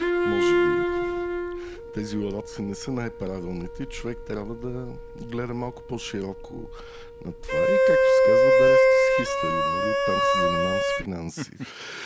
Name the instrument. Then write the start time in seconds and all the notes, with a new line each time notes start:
violin
0.00 F4
1.75 A#4
7.48 C5
9.25 C#5